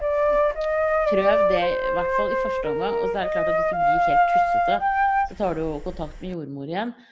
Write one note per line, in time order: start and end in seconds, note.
0.00 0.53 D5
0.55 1.05 D#5
1.05 1.59 D5
1.60 2.63 C5
2.63 3.16 A#4
3.20 3.72 D#5
3.72 4.78 F5
4.78 5.31 G5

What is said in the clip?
prøv det i hvert fall i første omgang. Og så er det klart at hvis du blir helt tussete, så tar du kontakt med jordmor igjen.